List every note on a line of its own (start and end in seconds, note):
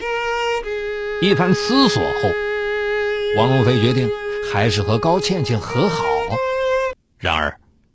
0.00 0.62 A#4
0.63 5.63 G#4
5.67 6.30 A#4
6.30 6.93 C5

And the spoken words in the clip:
一番思索后，王荣飞决定还是和高倩倩和好。然而，